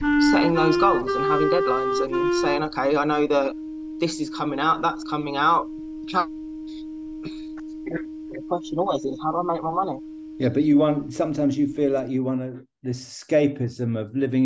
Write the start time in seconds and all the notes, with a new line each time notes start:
0.01 D4
0.52 F4
1.04 G4
2.09 F4
2.61 D#4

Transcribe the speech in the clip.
setting those goals and having deadlines and saying okay i know that this is coming out that's coming out the question always is how do i make my money yeah but you want sometimes you feel like you want to this escapism of living